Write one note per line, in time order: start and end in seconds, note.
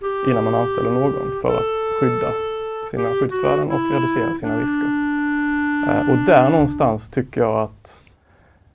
0.01 1.45 G4
1.45 2.91 A4
2.95 3.28 G4
3.28 3.65 F#4
3.66 4.39 E4
4.40 6.93 D4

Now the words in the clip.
innan man anställer någon för att skydda sina skyddsvärden och reducera sina risker. Eh, och där någonstans tycker jag att